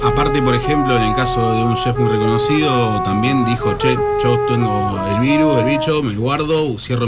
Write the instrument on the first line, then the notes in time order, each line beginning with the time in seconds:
trombone
0.00 G#4
0.63 F#4
1.95 G#4
2.60 F#4
3.59 G#4
3.79 A4
3.96 G#4
4.60 F#4
4.94 E4
5.26 D#4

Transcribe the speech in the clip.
Aparte, por ejemplo, en el caso de un chef muy reconocido, también dijo, che, yo tengo el virus, el bicho, me guardo, cierro